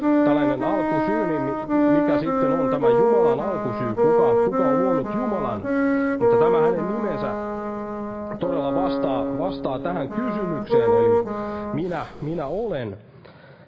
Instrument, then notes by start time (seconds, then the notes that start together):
bassoon
0.00 D4
0.58 D#4
1.67 D4
2.24 C4
2.80 A#3
3.38 G#3
3.96 A#3
4.50 C4
5.03 G#3
5.62 C#4
6.19 A#3
6.74 G#3
8.39 C#3
10.09 G#3
10.69 A#3
11.24 G#3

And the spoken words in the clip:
tällainen alkusyy, niin mikä sitten on tämä Jumalan alkusyy, kuka, kuka on luonut Jumalan, mutta tämä hänen nimensä todella vastaa, vastaa tähän kysymykseen, eli minä, minä olen.